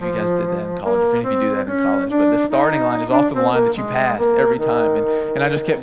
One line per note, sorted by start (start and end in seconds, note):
0.00 0.83 F3
0.84 1.23 A#3
1.23 1.64 C4
1.66 2.08 C#4
2.09 2.50 D4
2.50 3.10 D#4
3.10 3.31 D4
3.34 3.52 C4
3.52 3.73 A#3
3.76 4.17 G#3
4.17 4.57 A#3
4.57 5.81 D#3